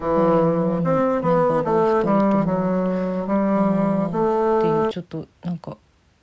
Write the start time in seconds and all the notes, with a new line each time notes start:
0.00 E3
0.84 C4
1.22 B3
1.64 A3
2.04 G3
2.45 F#3
3.27 G3
4.12 A3